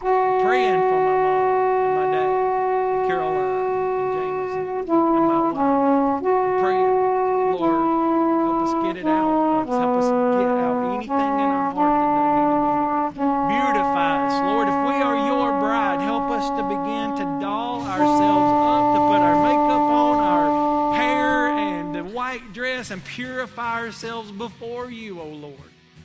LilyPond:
\new Staff \with { instrumentName = "saxophone" } { \time 4/4 \tempo 4 = 87 fis'1~ | fis'2. e'4 | cis'4 fis'2 e'4~ | e'4 dis'4 b2 |
cis'4 d'2 cis'4~ | cis'1~ | cis'2 d'2~ | d'1 | }